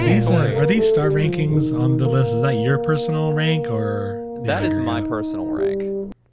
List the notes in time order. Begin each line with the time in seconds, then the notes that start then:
0.00 A#2
0.51 A#3
0.77 A3
1.01 G3
1.23 F3
1.51 D#3
2.01 A#3
4.59 D#4
5.56 G3